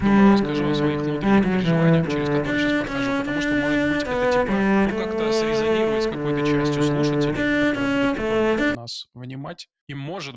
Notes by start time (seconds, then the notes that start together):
0.01 G3
0.42 D3
1.22 G3
1.43 F#3
1.64 E3
2.06 D3
2.45 D4
2.87 C#4
3.25 D4
4.05 B3
4.48 G3
4.90 A3
6.12 D3
7.36 D4
7.74 C#4
8.17 A3
8.58 D4